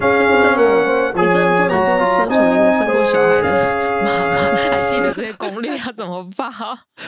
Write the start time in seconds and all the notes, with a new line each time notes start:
0.00 C#4 G#4 F5
0.30 C4
0.55 A#3 A#4 F#5
0.85 C5
1.13 F3 G#4 C#5 G#5
1.69 F#3 F#4 A#5
1.98 F4
2.28 C4 D#4 D#5 G#5
2.85 G#3 G#4 C5
3.13 F#5
3.42 C#4 C#5 F5